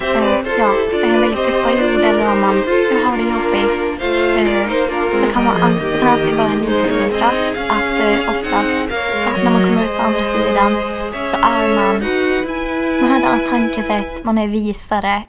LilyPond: <<
  \new Staff \with { instrumentName = "violin" } { \time 4/4 \tempo 4 = 135 e''8 d''8 c''4 d''4 dis''4 | d''4 c''2 ais'4~ | ais'4 f''4 d''8 c''8 ais'4 | dis''2. c''8 cis''8 |
dis''4 f''2 fis''4 | f''4 dis''2.~ | dis''4 e''2 fis''4 | gis''1 | }
  \new Staff \with { instrumentName = "violin" } { \time 4/4 c''8 b'8 a'4. b'8 c''4~ | c''8 ais'4 a'16 g'16 a'4 f'4~ | f'4 c''4 ais'4 f'4 | ais'8 gis'8 g'2 dis'4 |
gis'1 | cis''2 c''2~ | c''4 cis''2 b'4~ | b'1 | }
  \new Staff \with { instrumentName = "viola" } { \time 4/4 g'4 a'8 g'8 f'4 g'4 | f'4 g'4 f'8 dis'8 d'4~ | d'4 f'4. dis'8 d'8 c'8 | ais2. gis4~ |
gis8 dis'8 cis'2 dis'4 | ais'2 gis'2~ | gis'2 a'4 fis'4 | e'1 | }
  \new Staff \with { instrumentName = "cello" } { \time 4/4 c'4 f'8 e'8 d'4 c'4 | d'4 dis'4 f'4 ais4~ | ais4 a4 ais4. gis8 | g8 f8 dis2 gis8 ais8 |
c'4 cis'2 c'4 | ais8 gis8 fis4 gis2~ | gis4 cis'2 dis'4 | e'1 | }
>>